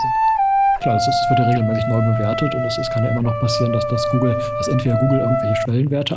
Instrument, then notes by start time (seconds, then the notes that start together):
flute
0.00 A5
0.36 G5
0.80 F5
1.58 E5
3.22 D5
4.85 E5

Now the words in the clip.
sind. Klar, es, ist, wird ja regelmäßig neu bewertet und es, es kann ja immer noch passieren, dass das Google, dass entweder Google irgendwelche Schwellenwerte